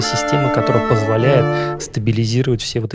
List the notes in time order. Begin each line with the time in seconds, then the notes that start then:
0.00 D4 A4 F5
0.59 A3 E5
0.90 C#4
1.17 D3 F4 D5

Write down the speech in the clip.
система, которая позволяет стабилизировать все вот